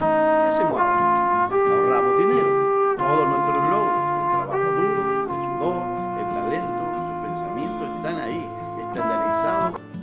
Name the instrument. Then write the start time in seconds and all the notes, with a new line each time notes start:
trombone
0.00 D#4
0.77 F4
1.50 G4
2.98 F4
4.52 G4
5.26 F4
8.97 E4